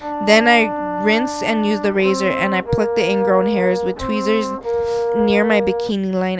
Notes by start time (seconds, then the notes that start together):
0.00 D4
2.02 C4
2.64 A#3
3.97 C4
4.61 A#3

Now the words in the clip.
Then I rinse and use the razor and I pluck the ingrown hairs with tweezers near my bikini line.